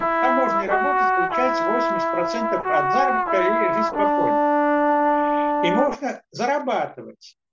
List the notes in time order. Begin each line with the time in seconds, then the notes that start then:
0.00 E4
0.70 F#4
1.31 E4
2.63 F#4
3.26 E4
3.93 D4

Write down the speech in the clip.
Там можно и работать, получать 80% от заработка и жить спокойно. И можно зарабатывать,